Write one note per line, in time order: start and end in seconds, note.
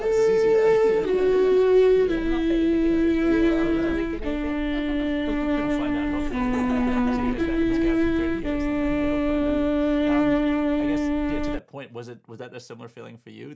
0.00 1.04 A4
1.04 2.08 F#4
2.08 4.19 E4
4.23 6.31 D4
6.31 7.36 B3
7.37 8.43 E4
8.43 11.59 D4